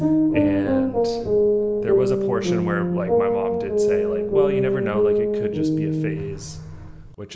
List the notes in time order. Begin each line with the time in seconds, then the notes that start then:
0.00 D#4
0.33 D4
0.66 C4
0.93 A#3
1.25 G#3
1.87 G3
2.44 F3
3.07 A#3
3.68 G#3
4.31 G3
4.92 G#3
5.53 D#3